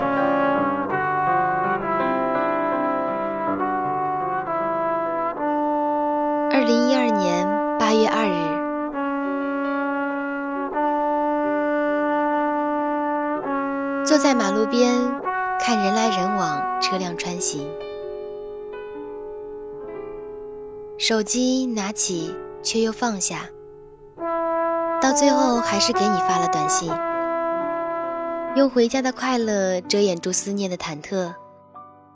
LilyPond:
\new Staff \with { instrumentName = "trombone" } { \time 4/4 \tempo 4 = 67 cis'4 fis'4 e'2 | fis'4 e'4 d'2~ | d'2 cis'2 | d'2. cis'4~ |
cis'4 fis'2 gis'4~ | gis'1~ | gis'2. e'4 | d'8 e'8 fis'4 e'2 | }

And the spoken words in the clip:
二零一二年八月二日，坐在马路边看人来人往，车辆穿行，手机拿起却又放下，到最后还是给你发了短信，用回家的快乐遮掩住思念的忐忑。